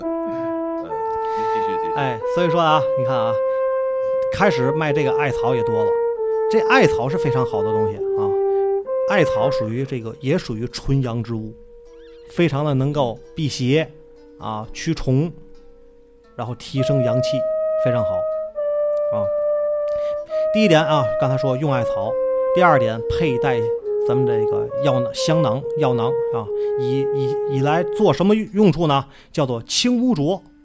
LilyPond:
\new Staff \with { instrumentName = "horn" } { \time 4/4 \tempo 4 = 68 e'4 a'4. b'8 c''4~ | c''4 ais'8 a'8 ais'4 a'4 | ais'8 a'8 g'4 c''4 ais'4~ | ais'1~ |
ais'2. dis''4~ | dis''4 d''2 dis''4~ | dis''8 cis''8 c''4 ais'4 gis'4 | cis''8 c''8 ais'4 gis'2 | }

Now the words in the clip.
呃，您继续继续。哎，所以说啊，你看啊，开始卖这个艾草也多了。这艾草是非常好的东西啊，艾草属于这个也属于纯阳之物，非常的能够辟邪啊、驱虫，然后提升阳气，非常好啊。第一点啊，刚才说用艾草。第二点，佩戴咱们这个药囊、香囊、药囊啊，以以以来做什么用处呢？叫做清污浊